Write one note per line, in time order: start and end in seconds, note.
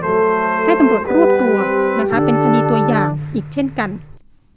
0.00 1.04 F#3
0.00 1.03 A3
0.00 1.05 A4
0.00 1.05 C5
1.04 2.07 G3
1.04 1.55 B3
1.04 3.12 G4
1.04 2.09 B4
1.55 2.07 C4
2.09 3.14 D3
2.09 3.17 D4
2.09 3.13 A4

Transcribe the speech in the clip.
ให้ตำรวจรวบตัวนะคะ เป็นคดีตัวอย่างอีกเช่นกัน